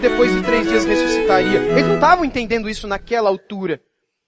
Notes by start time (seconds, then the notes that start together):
0.00 A3 D#4 F#4 F#5
0.23 F#3
0.42 G#3 E4 B4 E5
0.64 A3 C#5 F#5
0.83 B3 B4 G#5
1.07 A4
1.24 B2 D#4 F#5
1.48 G#4
1.67 E3 B3 E5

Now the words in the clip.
depois de três dias ressuscitaria. Eles não estavam entendendo isso naquela altura.